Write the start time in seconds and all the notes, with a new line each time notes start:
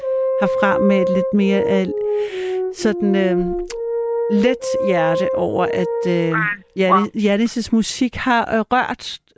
0.00 C5
1.38 A#4
1.84 G#4
2.29 F#4
2.78 F4
3.69 A#4
4.60 C5
5.49 A#4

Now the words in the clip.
herfra med et lidt mere øh, sådan øh, let hjerte over, at øh, Jannes' musik har øh, rørt.